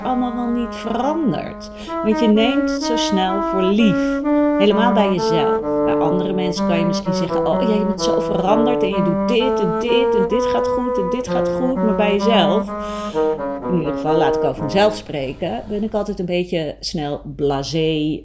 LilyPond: \new Staff \with { instrumentName = "bassoon" } { \time 4/4 \tempo 4 = 128 gis1 | e'8 dis'8 cis'4 dis'4 e'4 | cis'4 d'4 g4 a4 | d2 g4 fis8 e8 |
fis4 e4 d4 g4 | a4 ais4 b2 | f4 fis4 g4 gis4 | dis8 cis8 b,8 cis8 dis4 gis,4 | }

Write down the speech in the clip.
allemaal wel niet veranderd? Want je neemt het zo snel voor lief, helemaal bij jezelf. Bij andere mensen kan je misschien zeggen: Oh ja, je bent zo veranderd en je doet dit en dit en dit gaat goed en dit gaat goed. Maar bij jezelf, in ieder geval laat ik over mezelf spreken, ben ik altijd een beetje snel blasé